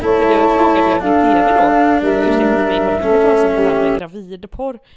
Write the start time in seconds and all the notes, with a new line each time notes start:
0.00 A3 E4 C#5 A5
0.99 D4 A4 F5
2.01 G3 A#4 E5
3.01 A3 C#4 A4
3.51 G4